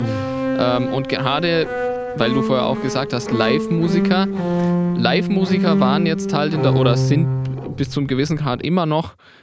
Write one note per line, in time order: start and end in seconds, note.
0.00 1.64 C4
1.65 2.19 B3
2.19 2.73 A3
2.73 3.27 G#3
3.29 3.83 A3
3.84 4.37 G3
4.37 5.46 F3
5.46 6.54 G3
6.54 7.63 C3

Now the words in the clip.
Mhm. Ähm, und gerade, weil du vorher auch gesagt hast, Live-Musiker, Live-Musiker waren jetzt halt in der, oder sind bis zum gewissen Grad immer noch